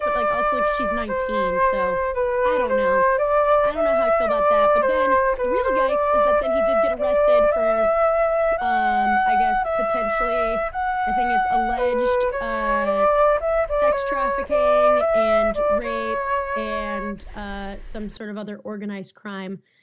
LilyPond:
\new Staff \with { instrumentName = "flute" } { \time 4/4 \tempo 4 = 112 d''2 c''2 | b'4 c''4 d''4 e''4 | d''4 c''4 b'8 c''8 d''4 | e''4 d''4 e''2 |
fis''2 e''2 | fis''2 b'4 cis''4 | d''4 e''8 d''8 cis''4 d''4 | e''4 d''8 cis''2~ cis''8 | }